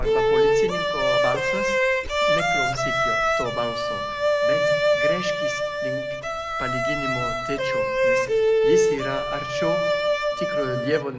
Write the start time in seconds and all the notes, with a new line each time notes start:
0.03 A4
0.68 D5
1.35 C5
2.09 D5
2.39 F5
2.76 E5
3.45 D5
6.23 E5
7.58 C5
8.28 A4
8.98 D5